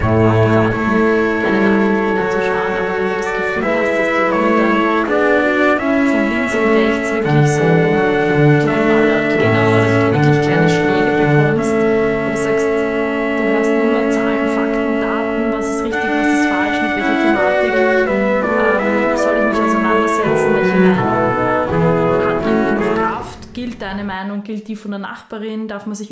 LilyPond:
<<
  \new Staff \with { instrumentName = "trumpet" } { \time 4/4 \tempo 4 = 83 cis''1~ | cis''8 d''8 e''4 cis''4 d''4 | e''2 fis''2 | e''2 fis''2 |
e''1~ | e''2 fis''2~ | fis''4 e''8 d''8 e''8 d''8 cis''4 | b'4 a'4 gis'4 fis'8 gis'16 a'16 | }
  \new Staff \with { instrumentName = "horn" } { \time 4/4 e'4 a'2.~ | a'4 b'4. a'8 gis'8 fis'8 | e'4 a'2.~ | a'1~ |
a'1~ | a'1 | d''8 cis''8 b'8 a'8 e'2 | fis'4 e'8 dis'8 e'2 | }
  \new Staff \with { instrumentName = "cello" } { \time 4/4 a4 e'2 fis'4~ | fis'4 e'2 d'4 | cis'2 d'2~ | d'4 cis'4 d'2 |
cis'1~ | cis'2 d'4. e'8 | fis'4 b2 a4~ | a8 fis8 b2 cis'8 a8 | }
  \new Staff \with { instrumentName = "double bass" } { \time 4/4 a,4 a4 g4 fis4~ | fis4 gis4 a4 b4 | cis'4 a4 d8 e8 fis8 d8 | a4 a,4 d8 e8 fis8 d8 |
a1~ | a2 d'4. cis'8 | b8 a8 g8 a8 gis4 a4 | dis4 b,4 e8 fis8 a8 fis8 | }
>>